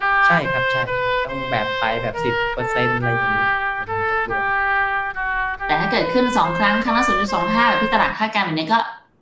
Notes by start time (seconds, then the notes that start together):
0.00 G4
0.43 C5
0.86 B4
1.27 C5
2.13 A#4
2.58 A4
3.01 G4
3.87 A4
4.29 G4
5.14 F#4
5.59 G4
5.99 B4
6.43 C5
6.85 D5
7.27 C5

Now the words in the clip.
ใช่ครับใช่ใช่ต้องแบบไปแบบสิบเปอร์เซ็นอะไรอย่างนี้ผมถึงจะกลัวแต่ถ้าเกิดขึ้นสองครั้งครั้งละศูนย์จุดสองห้าแบบที่ตลาดคาดการณ์แบบนี้ก็